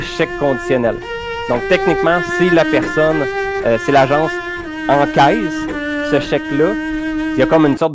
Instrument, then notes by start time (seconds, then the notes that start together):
cello
0.00 F4
1.02 A#4
1.56 G4
2.06 F4
2.56 D#4
2.86 F4
3.11 G4
3.62 F4
4.64 D#4
5.71 D4
6.23 D#4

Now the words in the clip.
chèque conditionnel. Donc, techniquement, si la personne, euh, si l'agence encaisse ce chèque-là, il y a comme une sorte